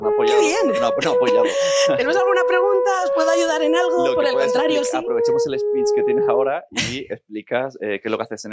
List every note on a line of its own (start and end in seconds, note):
0.01 0.51 G#4
0.51 1.01 C#5
1.02 1.50 B4
1.50 2.00 C#5
2.00 2.98 B4
2.98 3.48 C#5
3.49 4.99 B4
5.02 5.49 A#4
5.49 6.49 G#4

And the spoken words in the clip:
No apoyado. ¡Qué bien! No, no apoyado. ¿Tenemos alguna pregunta? ¿Os puedo ayudar en algo? Lo por el contrario, sí. Aprovechemos el speech que tienes ahora y explicas eh, qué es lo que haces en